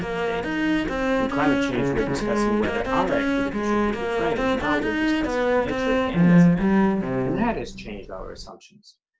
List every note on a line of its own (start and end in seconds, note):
0.00 0.43 A#3
0.43 0.87 D#4
0.88 1.30 C4
1.30 1.73 C#4
1.75 1.97 C#3
1.99 2.07 C#4
2.07 2.18 C#3
2.19 2.63 G#3
2.65 2.85 A#3
2.85 3.07 C4
3.08 3.52 C#4
3.52 3.93 G#3
3.93 4.37 A#3
4.37 4.58 C4
4.61 4.82 D4
4.82 5.24 D#4
5.24 5.68 B3
5.69 6.13 C4
6.14 6.57 F3
6.59 7.01 G3
7.01 7.45 C3